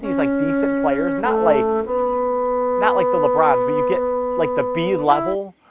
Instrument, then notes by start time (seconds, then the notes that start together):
bassoon
0.00 C#4
1.22 A3
1.85 B3
5.06 E4